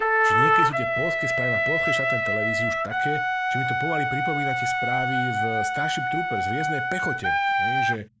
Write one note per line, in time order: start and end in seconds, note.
0.00 0.70 A4
0.72 2.89 E5
2.90 7.23 F#5
7.23 7.95 G5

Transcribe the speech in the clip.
že niekedy sú tie polské správy na polskej štátnej televízii už také, že mi to pomaly pripomína tie správy v Starship Troopers, v Vieznej pechote. Hej, že